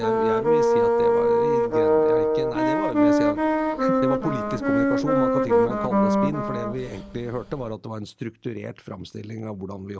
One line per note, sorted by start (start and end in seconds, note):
0.00 0.42 A3
0.43 1.69 A#3
1.70 2.53 D#3
2.53 2.93 D#4
2.93 3.35 D4
3.35 3.77 D#4
3.77 4.19 C4
4.21 4.59 G#3
4.59 5.01 C#4
5.05 5.47 C4
5.48 5.68 A#3
5.68 5.89 G#3
5.89 6.31 G3
6.31 6.73 G#3